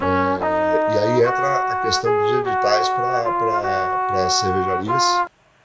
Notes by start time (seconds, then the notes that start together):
0.00 C#4
0.42 D#4
1.24 F#4
2.04 G#4
2.45 F#4
3.24 F4
3.63 F#4
4.88 F4